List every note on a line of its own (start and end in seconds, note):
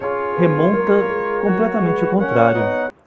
0.00 0.35 C#4
0.00 1.45 F4
0.00 0.72 G#4
0.00 2.17 C#5
0.35 0.72 B3
0.72 1.07 A#3
0.72 1.82 A#4
1.07 1.43 G#3
1.45 1.79 F#3
1.45 2.17 F#4
1.79 2.15 G#3
1.79 2.18 B4
2.17 2.53 A#3
2.17 2.53 C#4
2.17 2.90 C#5
2.17 2.90 F#5
2.53 2.89 B3
2.53 2.90 D#4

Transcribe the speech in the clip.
remonta completamente o contrário.